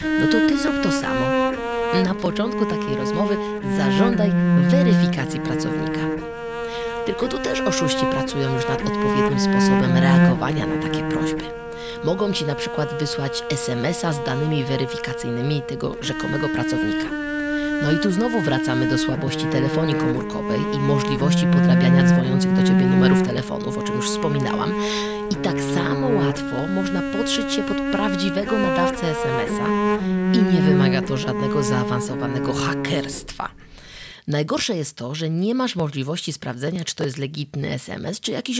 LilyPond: \new Staff \with { instrumentName = "cello" } { \time 4/4 \tempo 4 = 58 dis'8 cis'8 c'8 ais8 gis4. g8 | f4 dis4 ais4 c'4 | ais8 gis8 g8 f8 dis4 ais4~ | ais2.~ ais8 dis'8~ |
dis'8 d'4 dis'4 dis4 gis8~ | gis8 f4 fis4 gis4.~ | gis8 cis4 cis'2 c'8 | ais8 gis8 fis4 gis4 cis4 | }